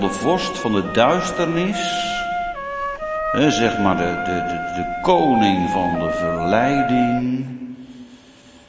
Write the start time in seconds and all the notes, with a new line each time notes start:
0.01 C#5
0.83 D#5
1.70 F5
2.54 C#5
2.97 D#5
3.40 F5
5.11 G5
5.52 G#5
5.94 D#5
6.36 F5